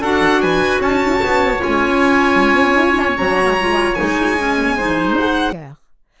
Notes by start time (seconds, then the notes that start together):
0.00 D4 F#4 A4 F#5
0.41 B4 G#5
0.80 C#4 C#5 A5
1.22 B3
1.58 C#4 F4 G#5
3.16 F#3 F#4 A#5
3.60 F4
3.94 D#4 G#5
4.00 G#3
4.37 C#4
4.76 D#4 C5
5.17 F#5